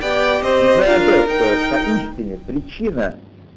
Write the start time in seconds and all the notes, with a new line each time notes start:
0.00 B3 G4 D5 G5
0.41 C4 C5 D#5
0.84 D4 F4 A#4 F5
1.26 D#4 G5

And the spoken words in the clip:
Несмотря на то, что поистине причина